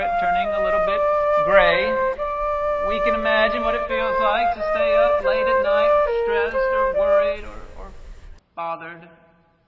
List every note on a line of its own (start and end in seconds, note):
0.00 0.43 F5
0.44 0.86 D#5
0.86 1.71 D5
1.71 2.15 C5
2.17 3.89 D5
3.89 4.32 C5
4.32 4.54 F5
4.57 4.78 D#5
4.78 5.21 D5
5.23 5.63 C5
5.63 6.06 D5
6.06 6.49 A#4
6.52 6.93 C5
6.93 7.37 D5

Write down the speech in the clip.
it turning a little bit gray. We can imagine what it feels like to stay up late at night, stressed or worried or, or bothered.